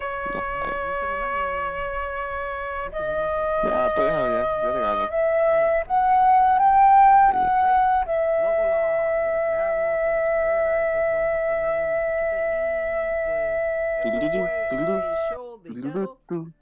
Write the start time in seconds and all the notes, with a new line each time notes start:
0.00 C#5
2.92 D#5
5.10 E5
5.86 F#5
6.59 G5
7.32 F#5
8.05 E5